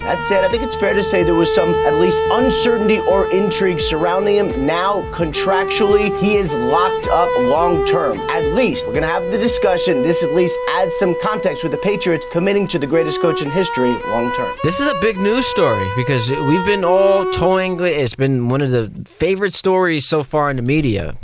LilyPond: \new Staff \with { instrumentName = "violin" } { \time 4/4 \tempo 4 = 107 ais'4 a'2.~ | a'1~ | a'4. g'2 a'8~ | a'8 b'4 g'4 a'4 b'8~ |
b'1~ | b'2. fis'4 | ais'4 b'4 cis''4 b'4~ | b'4 ais'4 fis'2 | }